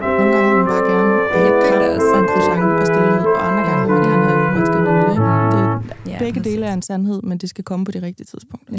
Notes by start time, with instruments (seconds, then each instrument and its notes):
0.00 trombone C4, tuba C4, horn G4, trumpet E5
0.64 tuba F#3, horn A4, trumpet D5
1.30 tuba G#3, trombone B3, horn E4
1.95 tuba A3, trombone C4, trumpet C5
2.25 trombone D4, horn F#4
2.56 tuba E3, trombone E4, horn G#4, trumpet B4
3.21 tuba A3, horn A4, trumpet C5
3.85 tuba D3, trombone F4, trumpet B4
4.53 tuba E3, trombone E4, horn G#4
4.84 trombone D4
5.15 tuba A2, trombone C#4, horn E4, trumpet A4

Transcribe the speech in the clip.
Nogle gange vil man bare gerne have et kram også, og en croissant det... og stillhed, og andre gange ja. vil man gerne mm. have at vide, at man skal nyde det. Ikke? Mm. det ja, begge præcis. dele er en sandhed, men det skal komme på de rigtige tidspunkter.